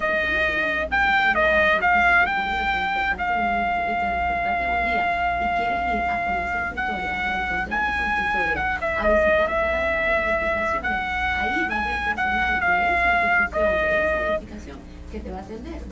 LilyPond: \new Staff \with { instrumentName = "trumpet" } { \time 4/4 \tempo 4 = 133 dis''2 g''4 dis''4 | f''4 g''2 f''4~ | f''1~ | f''2. fis''4~ |
fis''4 gis''2 fis''8 e''8 | dis''4 e''2. | fis''2 gis''4 fis''4 | f''2 dis''2 | }